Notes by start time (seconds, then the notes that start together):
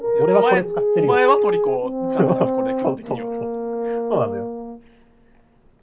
0.00 A#4
0.61 G#4
1.81 C4
3.03 A#3